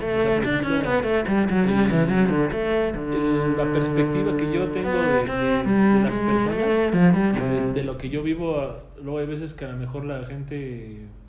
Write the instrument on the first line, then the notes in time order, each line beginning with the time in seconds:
cello
0.00 A3
0.43 D4
0.63 C#4
0.84 B3
1.03 A3
1.27 G3
1.50 F#3
1.68 G3
1.91 E3
2.08 F#3
2.29 D3
2.52 A3
2.95 D3
4.84 B3
5.27 C4
5.65 G3
6.09 G#3
6.51 A3
6.93 F3
7.13 G3
7.39 C3